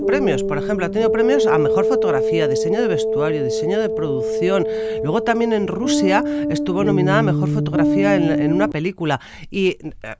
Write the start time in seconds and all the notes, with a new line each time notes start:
0.00 G3
0.99 A3
5.82 D4
6.78 D3
7.72 D4